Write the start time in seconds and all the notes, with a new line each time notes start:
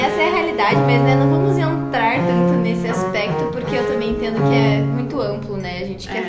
0.00 G#3
0.71 C#3
2.18 F3
2.94 F#3
3.30 D#3
3.68 G#3
4.38 C#3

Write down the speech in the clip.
essa é a realidade, mas né, não vamos entrar tanto nesse aspecto, porque eu também entendo que é muito amplo, né? A gente quer É.